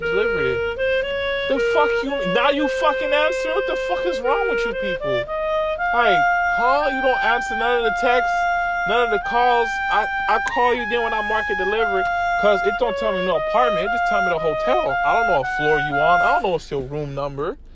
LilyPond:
\new Staff \with { instrumentName = "clarinet" } { \time 4/4 \tempo 4 = 117 ais'4. c''8 cis''4 ais'4 | cis''4 c''2.~ | c''16 ais'4 c''8 d''8 dis''4 f''8.~ | f''4~ f''16 g''2 f''8.~ |
f''2 g''2~ | g''8 ais''8 gis''2 f''4~ | f''4 cis''4 dis''4 f''4 | dis''4 f''4 fis''4 f''4 | }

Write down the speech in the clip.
delivered it. The fuck you now you fucking answer? What the fuck is wrong with you people? Like, huh? You don't answer none of the texts? None of the calls. I, I call you then when I mark it delivered because it don't tell me no apartment. It just tell me the hotel. I don't know what floor you on. I don't know what's your room number.